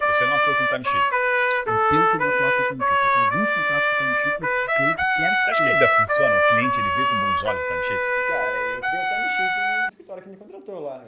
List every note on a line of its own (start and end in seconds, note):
0.00 0.80 D5
0.84 1.11 C#5
1.11 1.66 B4
1.66 2.19 A4
2.19 2.74 B4
2.79 3.30 C#5
3.30 4.40 D5
4.42 4.67 B4
4.67 4.95 E5
4.97 5.51 F#5
5.51 6.06 E5
6.08 6.61 D5
6.61 7.44 C#5
7.46 8.82 B4
8.82 9.89 F#5